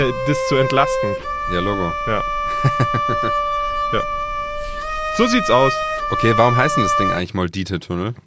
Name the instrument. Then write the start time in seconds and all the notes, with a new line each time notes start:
viola
0.00 C5
1.23 D5
4.82 D#5
5.99 D5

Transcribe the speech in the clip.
äh, das zu entlasten. Ja, Logo. Ja. ja. So sieht's aus. Okay, warum heißt denn das Ding eigentlich Moldite-Tunnel?